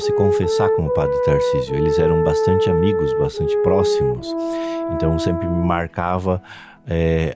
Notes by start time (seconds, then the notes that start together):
0.00 G#4
0.42 A4
0.85 B4
1.67 A4
3.33 G#4
4.17 E4